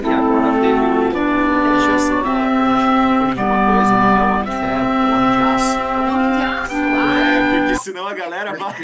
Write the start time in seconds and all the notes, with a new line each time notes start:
0.00 A3 C4 E4 A4
0.58 F#4
1.12 B3 D4 G4 D5
2.23 C4 E5
3.34 G3 B3 D5
4.44 C4 E5
6.14 F5
6.68 B3 D4 G5